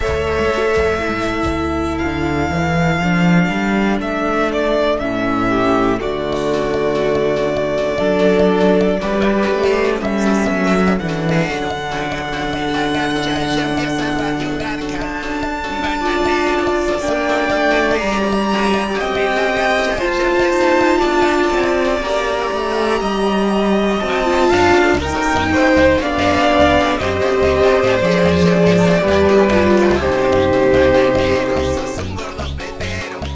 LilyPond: <<
  \new Staff \with { instrumentName = "violin" } { \time 4/4 \tempo 4 = 60 e''2 f''2 | e''8 d''8 e''4 d''2~ | d''2 e''4 fis''4~ | fis''2. a''4~ |
a''4 g''4 ais''4 g''4 | a''2 ais''2 | a''4 g''4 f''4 dis''4 | d''2 c''2 | }
  \new Staff \with { instrumentName = "violin" } { \time 4/4 cis''4 a'2.~ | a'4. g'8 fis'2 | a'4 b'4 a'2~ | a'1 |
d''2. dis''4 | c''4 d''2 dis''4~ | dis''8 f''8 ais'8 c''8 d''4 c''4~ | c''4 b'4 g'2 | }
  \new Staff \with { instrumentName = "viola" } { \time 4/4 a'4 e'2 d'4~ | d'4 cis'4 a2 | d'4 g'4 cis'4 d'4~ | d'1 |
f'4 d'4 g'2 | f'2 g'2 | fis'16 f'8. dis'4 d'4 g'4 | gis'4 g'8 f'8 dis'2 | }
  \new Staff \with { instrumentName = "cello" } { \time 4/4 a2 d8 e8 f8 g8 | a4 a,4 d2 | fis4 g8 a8 g8 fis8 e8 d8~ | d2. d'4~ |
d'4 ais8 a8 g4 c'4 | f'8 dis'8 d'8 c'8 ais8 a8 g4 | c'8 d'8 dis'4 b4 c'4 | f4 g4 c2 | }
>>